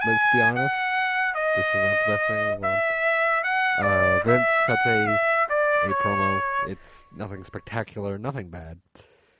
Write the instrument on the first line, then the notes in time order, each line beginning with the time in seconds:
trumpet
0.00 G#5
0.55 F#5
1.34 D#5
2.62 E5
3.43 F#5
3.82 D5
4.27 E5
4.68 F#5
5.06 E5
5.49 D5
5.89 C#5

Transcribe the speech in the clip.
Let's be honest. This is not the best thing in the world. Uh, Vince cuts a a promo. It's nothing spectacular, nothing bad.